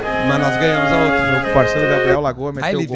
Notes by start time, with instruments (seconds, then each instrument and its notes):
0.00 double bass C4, cello G#4, clarinet D#5, trumpet G#5
0.38 trumpet F#5
0.72 double bass C#4, trumpet F5
1.09 clarinet C#5
1.43 double bass G#3, clarinet C5, trumpet D#5
1.80 cello F#4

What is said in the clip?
Mas nós ganhamos a outra. Meu parceiro Gabriel Lagoa meteu Ah, ele gol.